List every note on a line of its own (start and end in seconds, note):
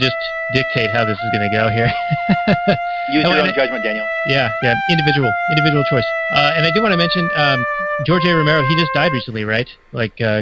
0.00 1.15 E5
1.16 3.47 F5
3.47 4.61 E5
4.61 5.19 G5
5.21 5.75 F5
5.75 6.90 E5
6.90 8.05 D5
8.09 9.25 C5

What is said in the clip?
just dictate how this is going to go here. Use Oh, your own I- judgment, Daniel. yeah, yeah, individual, individual choice. Uh, and I do want to mention um, George A. Romero. He just died recently, right? Like uh,